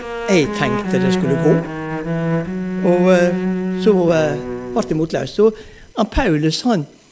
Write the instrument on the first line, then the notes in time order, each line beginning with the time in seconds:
cello
0.00 A#3
0.45 G#3
0.84 F#3
1.23 E3
1.65 D#3
2.05 E3
2.45 F#3
4.07 B2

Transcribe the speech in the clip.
jeg tenkte det skulle gå. Og eh, så eh, ble jeg motløs. Og Paulus han,